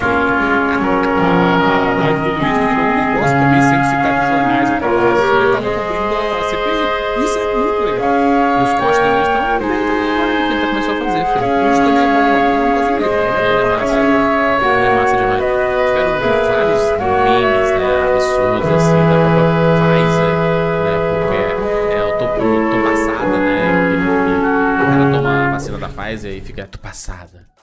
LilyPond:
<<
  \new Staff \with { instrumentName = "flute" } { \time 4/4 \tempo 4 = 75 cis''2 dis''2 | f''2 cis''4 dis''4~ | dis''2 f''4 g''4 | gis''4.~ gis''16 fis''8 f''4.~ f''16~ |
f''16 dis''4 e''4 fis''4 dis''8.~ | dis''16 e''4 fis''8 e''8 dis''4 e''8.~ | e''2. dis''4 | cis''4 b'4 a'4 gis'4 | }
  \new Staff \with { instrumentName = "oboe" } { \time 4/4 f'4 ais'2 gis'4~ | gis'2 ais'4 c''4~ | c''2 cis''2 | c''2~ c''16 cis''4.~ cis''16~ |
cis''16 c''4 cis''2 b'8.~ | b'4~ b'16 cis''4 b'4.~ b'16~ | b'1 | a'4 gis'4. fis'4 f'8 | }
  \new Staff \with { instrumentName = "clarinet" } { \time 4/4 cis'2. c'4 | cis'4. dis'8 f'8 g'8 gis'4~ | gis'2. ais'4 | dis'2 gis'2~ |
gis'2~ gis'16 fis'4.~ fis'16~ | fis'16 gis'4 fis'2 gis'8.~ | gis'1 | e'4 d'8 cis'2~ cis'8 | }
  \new Staff \with { instrumentName = "double bass" } { \time 4/4 ais8 gis8 fis8 f8 fis8 dis8 gis4 | cis4 cis'4 ais4 gis4~ | gis2 cis'4 ais4 | gis2~ gis16 cis'4.~ cis'16~ |
cis'16 gis4 cis'4 ais4 b8.~ | b16 ais8 gis8 ais4 b4 e8.~ | e2~ e8 fis8 gis4 | a8 gis8 fis8 f8 fis4 cis4 | }
>>